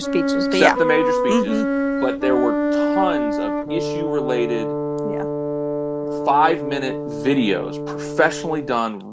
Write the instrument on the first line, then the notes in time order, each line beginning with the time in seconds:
bassoon
0.00 C#4
0.73 B3
1.45 C#4
2.19 D4
3.65 D3